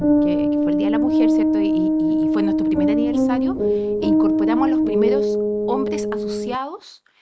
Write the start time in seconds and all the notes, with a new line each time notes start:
0.00 D4
1.04 D#4
2.74 D4
3.12 C4
3.58 G#3
4.01 D#4
4.84 G#3